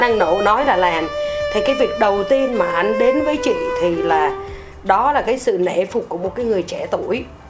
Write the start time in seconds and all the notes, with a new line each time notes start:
0.00 D#5
0.57 D5
2.52 C5
3.36 B4
3.94 G4